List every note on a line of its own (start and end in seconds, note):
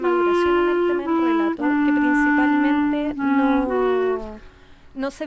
0.00 1.02 F4
1.02 1.54 E4
1.58 3.14 D4
3.14 3.66 C#4
3.66 4.18 F#4